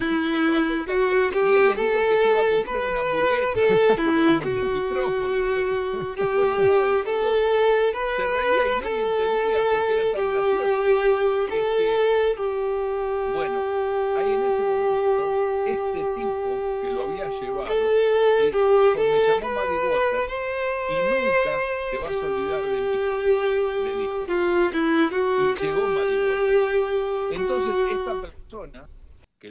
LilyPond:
\new Staff \with { instrumentName = "violin" } { \time 4/4 \tempo 4 = 68 e'4 fis'8 g'8 a'4 b'4 | a'8 e'8 fis'2 g'4 | a'4 b'4 a'4. g'8~ | g'4 a'4 g'2~ |
g'1 | a'4 g'8 a'8 b'4 c''4~ | c''4 g'2~ g'8 f'8 | e'8 fis'8 g'2 fis'4 | }